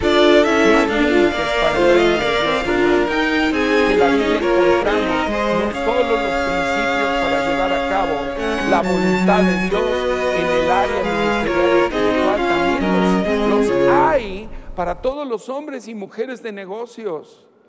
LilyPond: <<
  \new Staff \with { instrumentName = "violin" } { \time 4/4 \tempo 4 = 136 d''4 e''4 f''2~ | f''2. g''4 | gis''4 f''8 dis''8 cis''4 dis''4~ | dis''4 f''2.~ |
f''2. fis''4 | a''4 gis''4 dis''2~ | dis''4 f''4 cis''4 dis''4 | f''4 dis''2 cis''4 | }
  \new Staff \with { instrumentName = "violin" } { \time 4/4 a'2. d''4 | c''8 dis''8 d''4 ais'2 | gis'2 ais'4 gis'8 ais'8 | c''4 cis''2.~ |
cis''1~ | cis''2 b'2~ | b'2 ais'4 gis'8 fis'8 | f'4 ais'4 gis'2 | }
  \new Staff \with { instrumentName = "viola" } { \time 4/4 f'4 e'4 d'8 f'8 ais'4 | f'4 ais'4 f'4 dis'4~ | dis'4 cis'8 dis'8 f'4 dis'4 | gis'1~ |
gis'2. cis'4 | fis'1~ | fis'4 gis'4 f'4 dis'4 | cis'2 c'4 f'4 | }
  \new Staff \with { instrumentName = "cello" } { \time 4/4 d'4 cis'4 d'4 ais4 | a4 ais8 c'8 d'4 dis'4 | c'4 cis'4 ais4 c'4 | gis4 cis'2.~ |
cis'2. a8 gis8 | fis2 b2~ | b8 ais8 gis4 ais4 c'4 | cis'4 fis4 gis4 cis4 | }
>>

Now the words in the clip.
No hay límites para el reino de Dios, hermanos. Y en la Biblia encontramos no solo los principios para llevar a cabo la voluntad de Dios en el área ministerial y espiritual, también los, los hay para todos los hombres y mujeres de negocios.